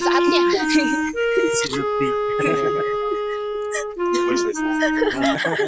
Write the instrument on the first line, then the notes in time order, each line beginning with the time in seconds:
clarinet
0.00 F4
0.55 D#4
1.13 A#4
1.70 G#4
3.96 F4
4.52 D#4
5.14 C#4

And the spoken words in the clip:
saatnya. Wis wis. wis.